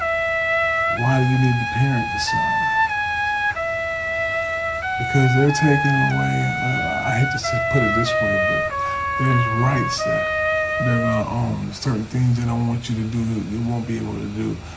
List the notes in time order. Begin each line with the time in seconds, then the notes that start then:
0.00 E5
0.96 G#5
2.26 A5
2.88 G#5
3.55 E5
4.82 F#5
5.47 G#5
6.10 F#5
7.42 E5
8.05 D#5
8.70 C#5
9.98 D#5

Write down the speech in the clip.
why do you need the parent to sign? Because they're taking away, uh, I hate to put it this way, but there's rights that they're going to own. Certain things they don't want you to do, you won't be able to do.